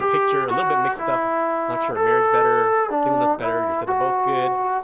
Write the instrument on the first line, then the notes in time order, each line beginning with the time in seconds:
trombone
0.00 G4
0.48 F#4
0.98 E4
1.95 A4
2.89 D4
3.40 E4
3.87 F#4